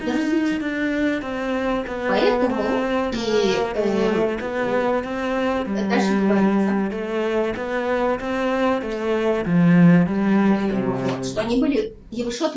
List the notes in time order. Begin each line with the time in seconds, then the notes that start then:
0.00 D#4
0.60 D4
1.21 C4
1.87 B3
2.50 C4
3.14 A#3
3.75 A3
4.40 B3
5.04 C4
5.65 G3
6.91 A3
7.56 B3
8.19 C4
8.81 A3
9.45 F3
10.06 G3
10.71 C3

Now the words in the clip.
для развития. Поэтому и э, дальше говорится, э, вот, что они были Евшот